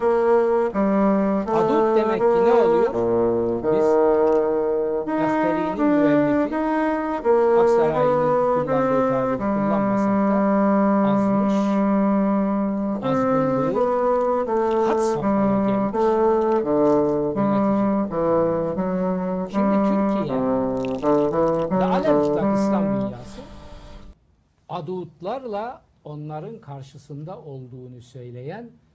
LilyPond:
\new Staff \with { instrumentName = "bassoon" } { \time 4/4 \tempo 4 = 83 ais4 g4 a4 ais4 | ais,4 dis2 dis'4 | d'4 dis'4 ais4 b4 | c'4 g2.~ |
g2 c'4 b4 | a4 g4 a4 d4 | g4 e4 fis4 g4 | c4 d8 e8 fis8 d8 g4 | }